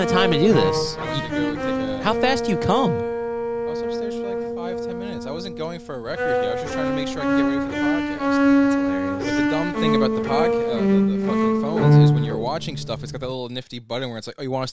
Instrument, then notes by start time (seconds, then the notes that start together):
double bass
0.00 A#3
0.52 D#3
1.04 D#4
1.29 D4
1.56 C4
2.05 A#3
6.15 B3
6.69 C4
7.18 C#4
7.71 D4
8.18 C#4
9.23 D4
9.74 A3
10.26 A#3
10.76 G3
11.27 A3
11.80 D3